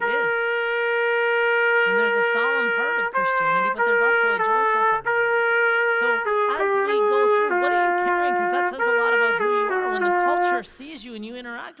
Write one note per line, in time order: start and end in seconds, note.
0.00 3.12 A#4
3.13 3.76 C5
3.78 4.38 A#4
4.38 5.01 A4
5.05 6.25 A#4
6.25 6.57 G#4
6.59 6.87 G4
6.87 7.49 G#4
7.49 8.74 F4
8.78 9.39 A#4
9.39 9.69 G#4
9.69 10.00 F#4
10.00 10.62 F4